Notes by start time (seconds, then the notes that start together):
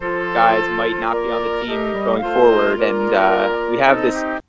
0.00 F3 F4 A4 C5
1.07 A#3 A#4 D5
1.66 A3 G4 D#5
1.92 G3
2.17 A3 F4 C5 F5
2.47 D#5
2.76 A#3 A#4 D5
3.83 C4 D#4 A4 D#5
4.13 G4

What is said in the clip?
guys might not be on the team going forward. And uh, we have this